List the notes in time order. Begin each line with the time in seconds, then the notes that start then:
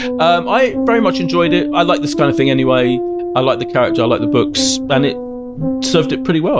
0.00 B3
0.72 C4
1.44 D4
2.12 E4
2.81 F4
3.85 E4
4.17 D4
4.55 C4
4.90 B3
5.60 C4